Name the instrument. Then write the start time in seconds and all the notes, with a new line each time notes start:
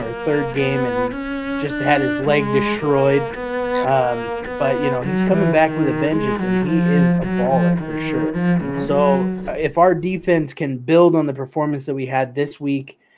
cello
0.00 A#3
0.57 B3
1.11 C#4
1.68 D4
2.25 G#3
2.78 A#3
3.34 B3
3.88 A#3
4.45 B3
5.04 F#3
5.32 E3
5.57 D#3
6.12 G#3
6.39 F#3
6.66 F3
7.23 F#3
7.49 F3
7.79 D#3
8.33 F3
8.60 C#3
8.89 F#3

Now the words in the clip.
or third game, and he just had his leg destroyed. Yep. Um, but you know he's coming back with a vengeance, and he is a baller for sure. Mm-hmm. So uh, if our defense can build on the performance that we had this week,